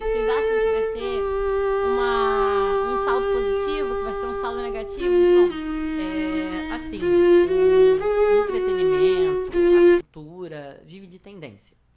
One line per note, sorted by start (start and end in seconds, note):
0.00 0.99 A4
0.99 4.99 G4
5.00 5.50 F4
5.50 7.00 D#4
7.01 7.47 F4
7.47 7.97 F#4
8.00 8.48 G#4
8.48 9.48 F#4
9.53 10.01 F4